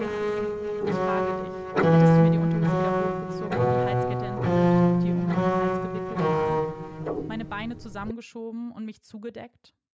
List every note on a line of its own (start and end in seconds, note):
0.00 0.88 G#3
0.90 1.78 F#3
1.81 2.66 E3
2.66 3.54 F#3
3.55 4.43 B2
4.44 5.32 F3
5.33 6.20 F#3
6.20 7.08 D#3